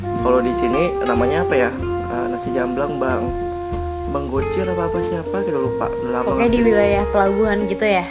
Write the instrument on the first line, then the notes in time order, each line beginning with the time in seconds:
horn
0.01 F4
0.85 G4
1.77 F4
4.34 A4
5.23 A#4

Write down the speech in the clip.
kalau di sini namanya apa ya? Eh, nasi jamblang bang. Bang gocir apa apa siapa kita lupa. Udah lama pokoknya di wilayah pelabuhan gitu ya?